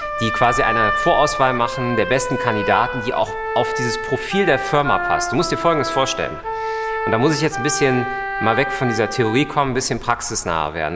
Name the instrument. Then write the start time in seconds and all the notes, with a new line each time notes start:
oboe
0.00 D5
1.62 C5
2.14 B4
3.25 A4
4.30 G4
4.83 F4
5.37 E4
6.43 A4
7.50 G4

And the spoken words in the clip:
die quasi eine Vorauswahl machen der besten Kandidaten, die auch auf dieses Profil der Firma passt. Du musst dir Folgendes vorstellen. Und da muss ich jetzt ein bisschen mal weg von dieser Theorie kommen, ein bisschen praxisnaher werden.